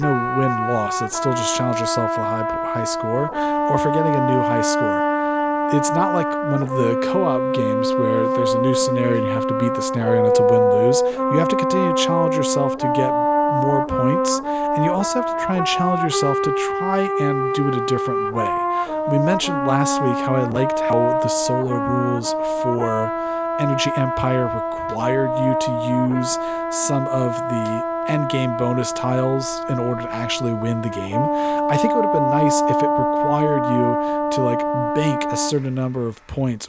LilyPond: \new Staff \with { instrumentName = "trombone" } { \time 4/4 \tempo 4 = 54 fis'4 e'2 d'4~ | d'2 c'2~ | c'4 b4 c'4. d'8~ | d'8 c'8 d'8 e'8 fis'8 g'4.~ |
g'8 f'8 dis'8 cis'4 dis'4 cis'8 | dis'8 e'2 dis'4 e'8~ | e'1 | d'1 | }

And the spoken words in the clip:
no win loss. It's still just challenge yourself with a high high score or for getting a new high score. It's not like one of the co-op games where there's a new scenario and you have to beat the scenario and it's a win lose. You have to continue to challenge yourself to get more points and you also have to try and challenge yourself to try and do it a different way. We mentioned last week how I liked how the solo rules for Energy Empire required you to use some of the end game bonus tiles in order to actually win the game. I think it would have been nice if it required you to like bank a certain number of points